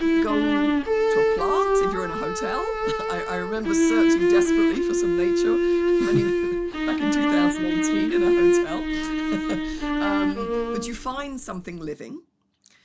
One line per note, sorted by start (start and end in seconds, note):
0.00 0.27 E4
0.27 0.83 D4
0.86 1.38 A4
1.38 1.92 G4
1.92 3.60 A4
3.65 4.19 E4
4.19 4.45 F4
4.45 4.73 E4
4.75 6.71 F4
6.73 6.99 D#4
6.99 7.53 D4
7.53 8.09 D#4
8.10 8.66 F4
8.66 9.78 D#4
9.80 10.35 D4
10.35 10.91 A#3